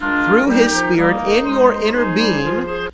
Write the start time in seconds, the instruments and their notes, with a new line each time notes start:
0.00 bassoon G#3, clarinet D4, oboe F4, flute A#4
0.46 bassoon G3, clarinet D#4, oboe G4
0.72 bassoon F3
0.96 bassoon G3, clarinet A#3, oboe D#4
1.23 bassoon D#3
1.43 clarinet G#3, bassoon G#3, flute C5
1.94 clarinet D#4, oboe G#4
2.17 bassoon G3
2.42 bassoon F3, clarinet F4
2.66 clarinet G#4, oboe C5